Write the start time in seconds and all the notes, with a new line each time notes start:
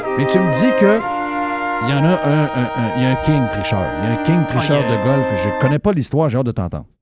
0.00 C4 D#4 G4 D#5
0.52 C5
0.97 D4 F4 A#4 F5
1.94 D#4 G5
3.85 D4
4.79 C4 C5 A5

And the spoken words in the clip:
Mais tu me dis que il y en a un, un- un- il y a un king tricheur. Il y a un king tricheur Ah, a- de golf. Je connais pas l'histoire, j'ai hâte de t'entendre.